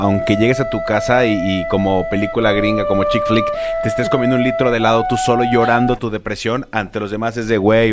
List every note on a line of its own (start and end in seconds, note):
0.00 2.37 E5
2.37 3.53 D5
3.53 4.73 E5
4.76 5.96 F#5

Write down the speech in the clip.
Aunque llegues a tu casa y, como película gringa, como chick flick, te estés comiendo un litro de helado tú solo llorando tu depresión, ante los demás es de, güey,